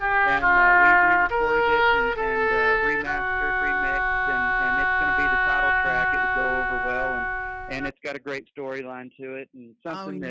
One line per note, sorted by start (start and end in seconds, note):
0.00 0.41 G4
0.41 1.29 F4
1.30 2.16 A#4
2.16 3.04 A4
3.05 7.90 F#4